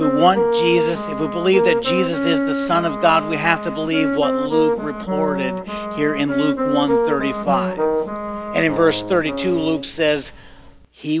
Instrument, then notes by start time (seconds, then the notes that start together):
bassoon
0.00 C4
0.34 A#3
0.93 G#3
1.51 A#3
1.83 C4
2.10 C#4
2.71 G#3
3.90 C#4
4.20 C4
4.49 A#3
4.76 G#3
5.05 F#3
5.66 G#3
6.26 C#4
6.56 C4
6.87 A#3
7.18 G#3
7.46 F#3
7.76 D#3
8.05 G#3
8.66 G#2
9.24 C#3